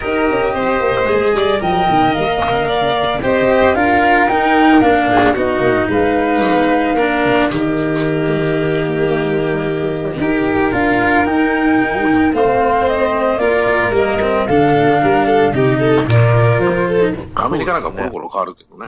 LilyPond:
<<
  \new Staff \with { instrumentName = "flute" } { \time 4/4 \tempo 4 = 112 dis''2. g''4 | f''2 dis''4 f''4 | g''4 f''4 dis''4 f''4~ | f''2 dis''2~ |
dis''1 | f''4 g''2 f''4 | dis''4 d''4 dis''4 f''4~ | f''4 dis''4 d''4 c''4 | }
  \new Staff \with { instrumentName = "violin" } { \time 4/4 ais'4 c''4. d''8 dis''4~ | dis''4 d''4 c''4 ais'4~ | ais'4. gis'8 fis'4 b'4~ | b'4 ais'4 g'2~ |
g'2. ais'4~ | ais'2. c''4~ | c''4 ais'2 a'4 | ais'8 a'8 g'8 a'8 ais'4. a'8 | }
  \new Staff \with { instrumentName = "cello" } { \time 4/4 g'2 gis'4 ais'4~ | ais'2 g'4 f'4 | dis'4 d'4 dis'2~ | dis'4 d'4 ais2~ |
ais2. g'4 | f'4 dis'2 c'4~ | c'4 f'4 ais8 c'8 d'4~ | d'4 dis'4 f'4.~ f'16 dis'16 | }
  \new Staff \with { instrumentName = "tuba" } { \time 4/4 dis'8 cis'8 c'8 ais8 gis8 g8 f8 dis8 | ais2 c'4 d'4 | dis'4 ais4 b8 ais8 gis4~ | gis4 ais4 dis2~ |
dis2. dis'4 | d'4 dis'2 a4~ | a4 ais4 g4 d4 | g4 c4 ais,4 f4 | }
>>